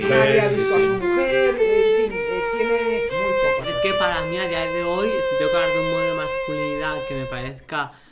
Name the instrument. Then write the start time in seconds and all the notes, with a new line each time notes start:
violin
0.00 G4
0.28 G#4
0.54 G4
1.00 F4
1.30 G4
1.57 A4
2.10 A#4
3.09 C5
3.63 D5
4.13 C5